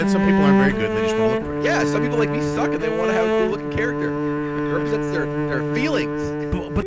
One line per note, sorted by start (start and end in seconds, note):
0.00 0.70 G3
0.71 1.40 A3
1.40 2.80 D3
2.80 3.50 A3
3.50 6.81 D3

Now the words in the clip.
it. Some people aren't very good and they just want to look pretty. Yeah, some people like me suck and they want to have a cool looking character. It represents their their feelings. But, but